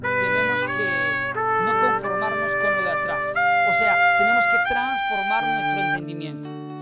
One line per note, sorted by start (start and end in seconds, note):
0.03 0.67 B4
0.67 1.34 C#5
1.35 2.02 A4
2.03 3.35 D5
3.35 4.65 F5
4.65 5.98 G5